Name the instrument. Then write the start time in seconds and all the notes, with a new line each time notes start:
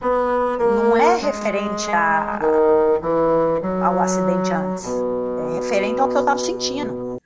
bassoon
0.01 B3
0.58 A#3
1.21 G#3
2.39 D#3
3.01 E3
3.61 F#3
4.82 B2